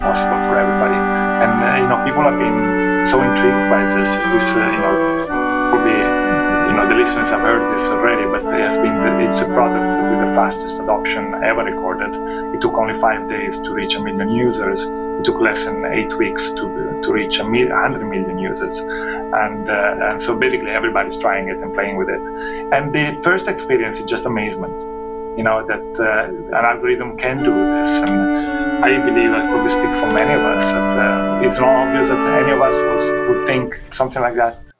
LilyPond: <<
  \new Staff \with { instrumentName = "flute" } { \time 4/4 \tempo 4 = 57 g'2 a'4 b'4 | cis''4 d''2. | e''4 fis''4 e''2~ | e''1~ |
e''1~ | e''1~ | e''2 fis''2~ | fis''4 e''4. d''4. | }
  \new Staff \with { instrumentName = "oboe" } { \time 4/4 d'2~ d'8 a'8 g'4~ | g'4 fis'2. | a'1~ | a'1~ |
a'1~ | a'1~ | a'1 | b'2 a'2 | }
  \new Staff \with { instrumentName = "clarinet" } { \time 4/4 b2 d'2 | e'4 d'2. | cis'4 d'4 cis'2~ | cis'1~ |
cis'1~ | cis'1~ | cis'2 d'2~ | d'2 cis'4 fis'4 | }
  \new Staff \with { instrumentName = "bassoon" } { \time 4/4 g2 fis4 g4 | fis8 e8 b,2 b4 | a8 g8 fis8 g8 a2~ | a1~ |
a1~ | a1~ | a2 d'4 cis'4 | b8 a8 g4 a4 d4 | }
>>